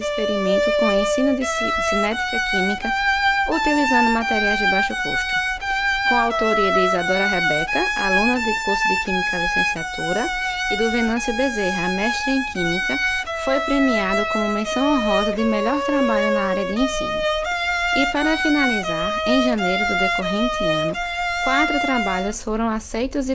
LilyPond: \new Staff \with { instrumentName = "violin" } { \time 4/4 \tempo 4 = 86 d''2 e''4 fis''4 | g''4 a''4 g''4 fis''4 | g''4 e''4 fis''4 gis''4 | a''4 gis''4 fis''2 |
gis''2 fis''4 e''4~ | e''4 dis''4 cis''2 | dis''4 f''4 fis''4 dis''4 | f''4 dis''4 f''2 | }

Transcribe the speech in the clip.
experimento com o ensino de cinética química utilizando materiais de baixo custo com a autoria de Isadora Rebeca, aluna de curso de Química Licenciatura, e do Venâncio Bezerra, mestre em Química, foi premiado como menção honrosa de melhor trabalho na área de ensino. E para finalizar, em janeiro do decorrente ano, quatro trabalhos foram aceitos e